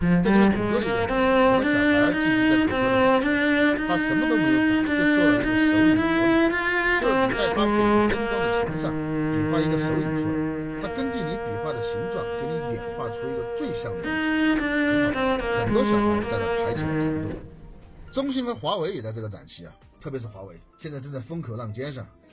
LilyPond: \new Staff \with { instrumentName = "cello" } { \time 4/4 \tempo 4 = 111 f8 g8 gis8 ais8 c'4 d'4 | dis'4 c'4 d'4 dis'4~ | dis'4 d'4 dis'4 e'4 | f'4 c'8 ais8 gis4 ais4 |
dis1 | ais1~ | ais2 dis'4 d'4 | c'8 ais8 gis4 ais4 dis4 | }